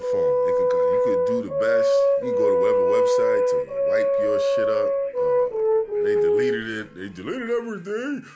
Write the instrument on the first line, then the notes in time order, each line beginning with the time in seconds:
horn
0.00 B4
1.48 C#5
2.21 B4
3.68 C#5
5.13 B4
5.50 A4
5.88 G#4